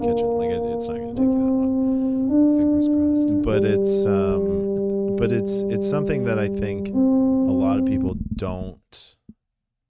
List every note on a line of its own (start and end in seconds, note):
0.00 1.15 A#3
1.16 2.29 C4
2.29 3.44 D4
3.50 6.93 G3
6.93 8.09 C4